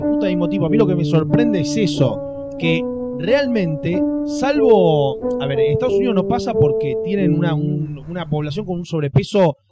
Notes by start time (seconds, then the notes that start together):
0.00 D4
0.65 D3
1.29 D4
1.97 C#4
2.61 B3
3.26 C#4
3.92 D4
4.55 A3
5.21 B3
5.53 A3
5.87 G3
6.52 A3
7.17 D3